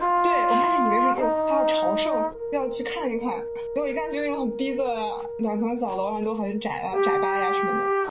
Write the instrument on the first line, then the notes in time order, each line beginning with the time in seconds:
trombone
0.00 F4
1.19 D#4
2.32 A#4
6.92 G4